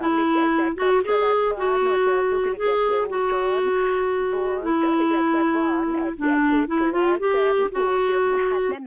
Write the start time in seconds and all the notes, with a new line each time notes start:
0.00 E4
0.76 F#4
1.03 G#4
1.57 F#4
2.56 G#4
3.09 F#4
4.62 E4
6.16 D4
6.67 E4
6.92 F4
7.19 G4
7.71 F#4